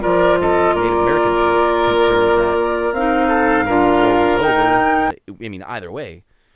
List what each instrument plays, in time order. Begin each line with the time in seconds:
0.00 bassoon F3, clarinet F4, oboe A#4, flute D5
0.40 oboe A4, flute D#5
0.73 bassoon A#3, oboe A#4, flute D5
2.92 bassoon C4, clarinet D#4, flute F5
3.28 oboe A4
3.65 bassoon D4, clarinet F4, oboe A#4
4.40 bassoon D#4, clarinet D#4, flute G5